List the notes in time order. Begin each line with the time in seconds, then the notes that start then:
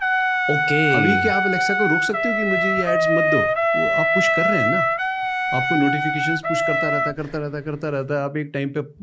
0.00 F#5
2.12 E5
2.85 D#5
3.55 E5
4.98 F#5
6.43 E5